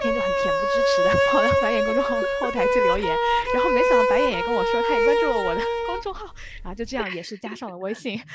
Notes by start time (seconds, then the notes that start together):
0.00 C#5
2.56 B4
3.02 A#4
3.45 B4
4.31 A#4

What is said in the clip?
天就很恬不知耻的 跑到白眼公众号后台去留言，然后没想到白眼也跟我说他也关注了我的 公众号，然后就这样也是加上了微信，